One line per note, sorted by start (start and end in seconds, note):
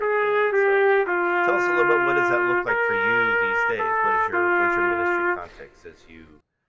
0.00 0.52 G#4
0.52 1.06 G4
1.06 2.67 F4
2.67 3.75 A#4
3.78 4.32 A4
4.32 5.41 F4